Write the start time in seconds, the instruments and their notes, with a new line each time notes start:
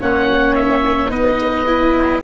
0.00 tuba A#3, viola C#4, flute C#5, oboe F#5
0.55 oboe E5
1.09 tuba B3, viola D#4, flute B4, oboe D#5
1.66 viola E4